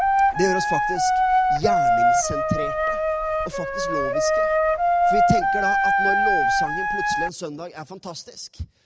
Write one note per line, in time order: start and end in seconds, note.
0.00 0.32 G5
0.33 0.95 G#5
0.95 1.58 F#5
1.62 2.21 F5
2.21 3.48 D#5
3.51 4.13 C#5
4.13 4.76 D#5
4.77 5.40 F5
5.40 6.65 G5
6.65 7.28 G#5